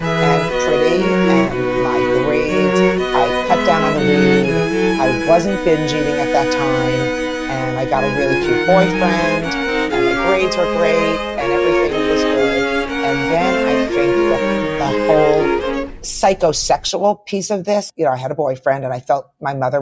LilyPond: <<
  \new Staff \with { instrumentName = "violin" } { \time 4/4 \tempo 4 = 121 e''4 dis''4 cis''4 b'4~ | b'4 cis''4 dis''4 e''4 | fis''4 gis''2 fis''4~ | fis''1 |
gis''4 fis''4 gis''4 fis''4 | f''4 dis''2 cis''4 | dis''4 f''4 fis''4 f''8 dis''8 | cis''2 c''4 ais'8 c''16 cis''16 | }
  \new Staff \with { instrumentName = "violin" } { \time 4/4 b'2 ais'4 fis'4~ | fis'4 ais'4 b'2 | a'4 gis'8 a'8 b'2~ | b'1~ |
b'4 ais'4. c''8 ais'4 | gis'8 ais'8 c''2 ais'4 | gis'2 ais'4 c''4 | ais'2 gis'2 | }
  \new Staff \with { instrumentName = "viola" } { \time 4/4 gis'4 fis'4. e'8 dis'4~ | dis'4 fis'2 b8 cis'8 | dis'4 e'2 dis'4~ | dis'1~ |
dis'8 f'4 dis'4. cis'8 dis'8 | f'8 g'8 gis'2 f'4 | dis'4 cis'2 c'4 | f'4 dis'2 f'8 cis'8 | }
  \new Staff \with { instrumentName = "cello" } { \time 4/4 e4 b4 fis4 b,4~ | b,4 fis4 b4 gis4 | fis4 e8 fis8 gis8 a8 b4~ | b1 |
gis8 cis8 dis8 f8 fis8 gis8 ais8 c'8 | cis'4 gis2 ais4 | c'4 cis'4 ais4 a4 | ais8 gis8 g8 dis8 gis8 ais8 cis'8 ais8 | }
>>